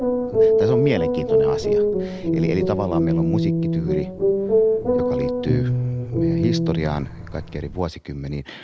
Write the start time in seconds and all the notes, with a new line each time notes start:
0.00 B3
0.33 A3
0.95 B3
1.27 A3
1.63 G#3
1.92 F#3
2.23 E3
2.58 F#3
2.90 E3
3.86 F#3
4.20 G3
4.48 A3
4.84 B3
5.47 B2
6.14 E3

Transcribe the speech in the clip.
tai se on mielenkiintoinen asia. Eli, eli tavallaan meillä on musiikkityyli, joka liittyy meidän historiaan, kaikki eri vuosikymmeniin.